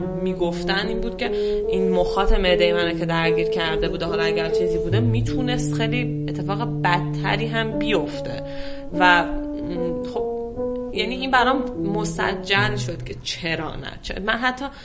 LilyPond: \new Staff \with { instrumentName = "tuba" } { \time 4/4 \tempo 4 = 148 fis4 f4 fis4 gis4 | a2 gis4 e4 | a4 gis8 fis8 gis4 a4 | a,4 d2.~ |
d2. d'4 | cis'2 d'2 | b4 ais4 b4 fis4 | b4 e4 fis4 b,4 | }